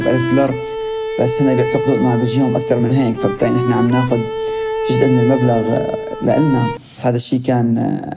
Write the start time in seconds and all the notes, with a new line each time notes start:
0.00 E4
0.49 A4
3.14 G4
3.41 F#4
3.89 B4
4.09 A4
6.29 A#4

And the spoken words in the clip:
ب 1000 دولار بس هن بيعتقدوا إنه عم بيجيهم أكثر من هيك فبالتالي نحن عم ناخذ جزء من المبلغ لنا فهذا الشيء كان